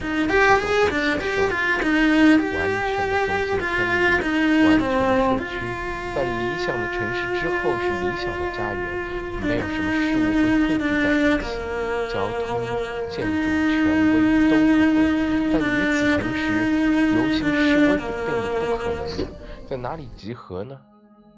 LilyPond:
\new Staff \with { instrumentName = "cello" } { \time 4/4 \tempo 4 = 100 dis'8 g'8 gis'8 d'8 g'8 f'8 dis'4 | g'2 f'4 dis'4 | c'4 f'2.~ | f'2.~ f'8. d'16 |
dis'2 d'4 ais4~ | ais2 dis'2~ | dis'2 d'4 dis'4~ | dis'4 d'4 ais2 | }